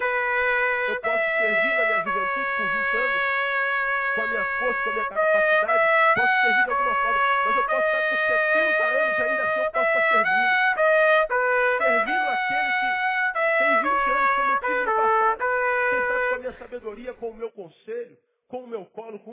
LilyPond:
\new Staff \with { instrumentName = "trumpet" } { \time 4/4 \tempo 4 = 117 b'2 e''2 | cis''1~ | cis''2 dis''4 e''4 | fis''4 cis''2 dis''4~ |
dis''2. e''4 | fis''4 dis''4 b'4 e''8 fis''8~ | fis''2 e''4 cis''4~ | cis''8 b'8 a'4 b'2 | }